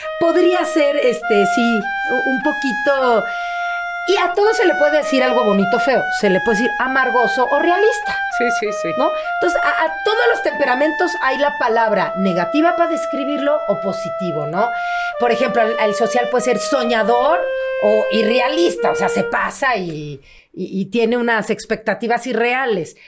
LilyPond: \new Staff \with { instrumentName = "clarinet" } { \time 4/4 \tempo 4 = 99 dis''2 f''4 g''4 | gis''4 f''2~ f''16 fis''8.~ | fis''16 dis''4 f''8 fis''8 gis''4 g''8.~ | g''16 gis''4 g''8 f''8 dis''4 f''8.~ |
f''16 g''4 a''2 e''8.~ | e''1 | f''4 d''2 dis''4 | d''8 c''2~ c''8 ais'4 | }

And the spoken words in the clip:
podría ser, este, sí, un poquito y a todo se le puede decir algo bonito, feo. Se le puede decir amargoso o realista. Sí, sí, sí. ¿No? Entonces, a, todos los temperamentos hay la palabra negativa para describirlo o positivo, ¿no? Por ejemplo, el, social puede ser soñador o irrealista, o sea, se pasa y, y tiene unas expectativas irreales.